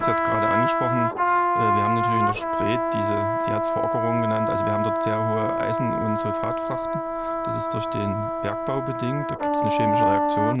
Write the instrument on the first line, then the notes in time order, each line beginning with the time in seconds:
trombone
0.00 E4
1.17 F4
2.36 E4
9.39 D4